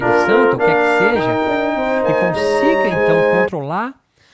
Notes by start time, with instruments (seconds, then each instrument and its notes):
0.00 tuba A#3, trombone D4, horn F4, trumpet A#4
0.26 tuba A3, trombone C4
0.58 tuba A#3, trombone D4, horn A#4, trumpet F5
1.14 tuba D#4, trombone D#4, trumpet G5
1.46 tuba D4
1.75 tuba C4, horn C5
2.03 tuba A#3, trumpet G#5
2.34 tuba G#3, horn C#5, trumpet A#5
2.61 tuba G3
2.90 tuba G#3, horn C5, trumpet G#5